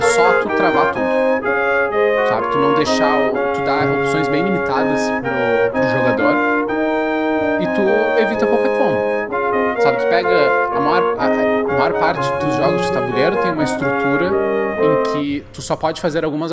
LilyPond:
<<
  \new Staff \with { instrumentName = "trumpet" } { \time 4/4 \tempo 4 = 126 f''4 g''4 gis''4 f''4 | dis''4 cis''4 dis''4 f''4~ | f''2 gis''4 g''4 | gis''4 f''4 g''2 |
gis''8 g''4 gis''2 f''8 | dis''8 f''8 fis''8 f''4 cis''4 dis''8~ | dis''8 f''8 fis''8 gis''2~ gis''8~ | gis''8 fis''8 f''4 dis''2 | }
  \new Staff \with { instrumentName = "horn" } { \time 4/4 cis''8 c''8 ais'4 c''4 cis''4 | c''4 ais'4 gis'2~ | gis'2. cis''4 | c''4 ais'2. |
c''8 cis''4 c''2 gis'8~ | gis'8 cis''4 c''4 ais'4 gis'8~ | gis'4. cis''2 c''8 | cis''8 dis''8 gis'4 ais'4 c''4 | }
  \new Staff \with { instrumentName = "trombone" } { \time 4/4 ais'8 gis'8 g'8 f'8 dis'4 gis'4~ | gis'8 fis'8 f'4 dis'4 cis'4~ | cis'2 dis'4 ais'4 | dis'4 f'4 dis'2~ |
dis'2.~ dis'8 f'8~ | f'8 ais'4 f'2 dis'8~ | dis'8 cis'8 dis'8 f'8 fis'8 gis'4 fis'8 | f'8 dis'8 cis'2 c'4 | }
  \new Staff \with { instrumentName = "tuba" } { \time 4/4 ais4 dis'8 cis'8 c'4 cis'4 | gis4 ais4 c'4 cis'4 | cis4 cis'4 c'4 ais4 | c'4 d'4 dis'4. d'8 |
c'8 ais4 gis2 cis'8 | c'8 ais4 a4 ais4 c'8~ | c'8 cis'4 cis8 dis8 f8 fis8 gis8 | ais8 c'8 cis'4 g4 a4 | }
>>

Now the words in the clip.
só tu travar tudo sabe? Tu não deixar, tu dá opções bem limitadas pro, pro jogador e tu evita qualquer combo. Sabe, tu pega a maior, a, a maior parte dos jogos de tabuleiro tem uma estrutura em que tu só pode fazer algumas